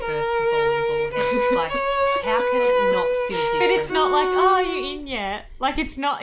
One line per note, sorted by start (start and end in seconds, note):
0.00 1.10 A#4
1.11 1.66 B4
1.69 2.23 C#5
2.23 3.30 B4
3.30 3.85 A#4
3.89 4.99 F#4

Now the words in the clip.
birth to bowling ball heads. like, how can it not feel different? But it's not like, oh, are you in yet? Like it's not.